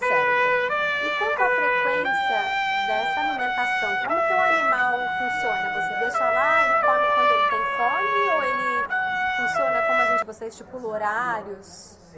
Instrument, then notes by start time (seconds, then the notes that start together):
trumpet
0.01 B4
0.69 D5
1.37 B4
2.04 G5
3.38 F#5
4.08 E5
4.77 F#5
6.14 E5
6.82 D5
7.49 C#5
8.89 F#5
9.54 E5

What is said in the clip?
cérebro. E quanto à frequência dessa alimentação, como que o animal funciona? Você deixa lá, ele come quando ele tem fome ou ele funciona? Como a gente, você estipula horários?